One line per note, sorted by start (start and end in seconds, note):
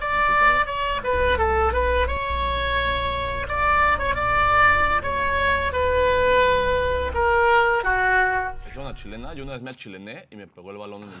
0.00 0.66 D5
0.66 1.01 C#5
1.03 1.38 B4
1.38 1.73 A4
1.73 2.07 B4
2.07 3.47 C#5
3.48 3.98 D5
3.98 4.15 C#5
4.15 5.02 D5
5.02 5.72 C#5
5.72 7.12 B4
7.14 7.83 A#4
7.83 8.53 F#4